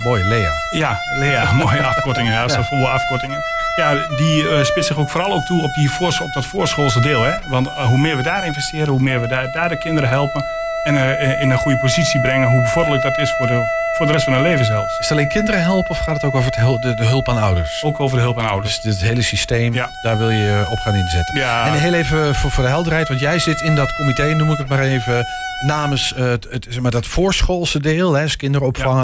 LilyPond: \new Staff \with { instrumentName = "violin" } { \time 4/4 \tempo 4 = 73 e''4 f''4 e''8 f''16 g''16 f''4 | e''4 d''4 fis''2 | e''4 fis''2 e''4~ | e''1~ |
e''1~ | e''1 | fis''1 | e''2 fis''2 | }